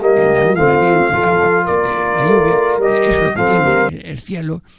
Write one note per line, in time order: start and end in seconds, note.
0.00 0.56 G3
0.00 0.56 A#3
0.00 0.56 G4
0.00 0.55 D#5
0.55 1.12 A3
0.55 1.12 C4
0.55 1.13 F4
0.55 1.66 F5
1.12 1.68 F3
1.12 2.81 F4
1.12 1.64 A4
1.64 2.25 A#3
1.64 3.32 A#4
1.64 2.78 D5
2.25 2.77 A3
2.77 3.33 G3
2.77 3.36 D#5
2.84 3.36 G4
3.36 3.64 F3
3.36 3.89 C4
3.36 3.63 A4
3.36 3.89 F5
3.63 3.89 G3
3.63 3.89 A#4